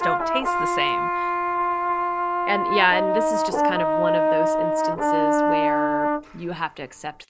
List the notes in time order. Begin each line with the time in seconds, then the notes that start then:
0.00 F4
0.20 E4
0.44 F4
2.90 D#4
3.54 D4
3.73 D#4
4.98 D4